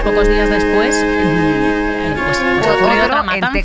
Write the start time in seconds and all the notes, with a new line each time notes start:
0.00 G#3 D#4 C5 G#5
2.15 C#4 F4 C#5
2.38 C4
2.61 A#3 F#4 A#5
2.87 F4